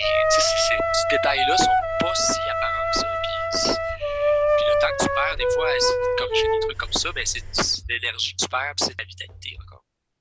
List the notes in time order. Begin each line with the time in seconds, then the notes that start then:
0.00 D#5
0.42 E5
1.35 F#5
1.81 E5
4.00 D5
4.88 C#5
5.39 B4
6.29 A4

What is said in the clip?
sais, ces, détails-là sont pas si apparents que ça. Puis, puis le temps que tu perds, des fois, à essayer de corriger des trucs comme ça, ben, c'est l'énergie que tu perds, puis c'est la vitalité encore.